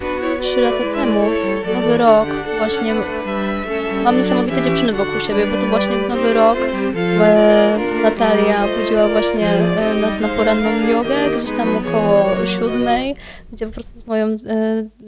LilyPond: <<
  \new Staff \with { instrumentName = "violin" } { \time 4/4 \tempo 4 = 147 b'8 cis''8 d''4~ d''16 e''16 d''8 cis''4 | d''4 fis''2. | e''2 d''4 e''4 | fis''4 d''2 c''4~ |
c''4 f''4 d''4 ais'4 | dis''2 d''4 c''8 d''8 | dis''4 f''2 dis''4 | b'4 cis''2 dis''4 | }
  \new Staff \with { instrumentName = "violin" } { \time 4/4 fis'4 b'2 a'4~ | a'4. g'8 a'4 b'4~ | b'4 a'2 g'4 | fis'4 b'2 g'4 |
f'8 g'8 a'4 ais'4 f'4 | ais'4 c''4 ais'4 gis'4 | g'4 c''4 ais'8 gis'8 g'4 | dis'4 gis'4 fis'2 | }
  \new Staff \with { instrumentName = "viola" } { \time 4/4 d'8 e'8 fis'4 e'2 | a4 d'2.~ | d'4 cis'4 d'4 cis'4 | d'2 g'4 dis'8 d'8 |
c'4 f'2 d'4 | g'4 f'2. | dis'2 d'4 ais4 | b2 ais4 fis4 | }
  \new Staff \with { instrumentName = "cello" } { \time 4/4 b4. a8 gis4 a8 g8 | fis8 e8 d4 d'8 cis'8 b8 a8 | g4 a8 g8 fis4 e4 | d4 g2 c'8 ais8 |
a8 g8 f4 ais4. a8 | g4 a4 ais4 f4 | c'8 g8 gis4 ais4 dis4 | gis8 fis8 e4 fis4 b,4 | }
>>